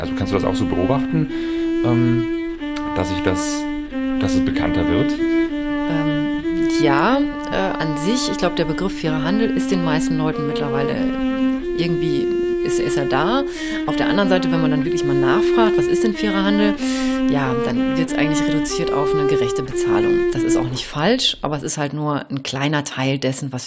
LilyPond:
\new Staff \with { instrumentName = "viola" } { \time 4/4 \tempo 4 = 93 c'2 e'2 | d'2 c'4 d'4 | e'8 d'4. e'4 d'4~ | d'2 c'2 |
ais4 c'4 f'2~ | f'4 dis'8 d'8 c'4 f'4~ | f'4 dis'8 d'8 c'4 ais8 c'8 | d'4 g'4. f'4 e'8 | }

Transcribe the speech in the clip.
Also kannst du das auch so beobachten, ähm, dass sich das, dass es bekannter wird? Ähm, ja, äh, an sich, ich glaube, der Begriff fairer Handel ist den meisten Leuten mittlerweile irgendwie ist, ist er da. Auf der anderen Seite, wenn man dann wirklich mal nachfragt, was ist denn fairer Handel, ja, dann wird es eigentlich reduziert auf eine gerechte Bezahlung. Das ist auch nicht falsch, aber es ist halt nur ein kleiner Teil dessen, was